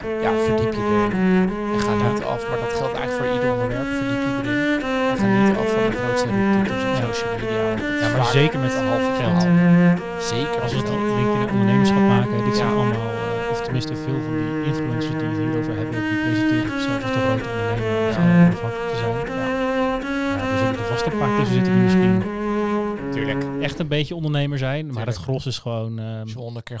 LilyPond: \new Staff \with { instrumentName = "cello" } { \time 4/4 \tempo 4 = 81 a4 gis8 fis8 gis4 ais4 | b4 cis'4 d'8 c'8 g8 a8 | b8 g8 c'8 ais8 a8 d'8 ais8 c'8~ | c'8 f4 ais4 gis4 g8~ |
g8 gis4 ais4 dis4.~ | dis4. dis'4 cis'8 c'8 ais8 | a8 f8 ais4 c'4 cis'8 c'8 | ais8 gis8 fis4 gis4 cis4 | }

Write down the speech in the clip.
ja, verdiep je erin. En ga Ja. niet af, maar dat geldt eigenlijk voor ieder onderwerp. Verdiep je erin. En ga niet af van de grootste roeptoeters op Ja. social media. Want dat Ja, is maar vaak zeker met de halve geld. verhaal. Maar zeker Als we het geld. linkje naar ondernemerschap maken, dit zijn allemaal, eh, of tenminste veel van die influencers die het hierover hebben, die presenteren zichzelf als de grote ondernemer om Ja. snel onafhankelijk te zijn. Ja. Nou, er zullen er vast een paar tussen zitten die misschien Tuurlijk. echt een beetje ondernemer zijn, maar het gros is gewoon, ehm, Als je honderd keer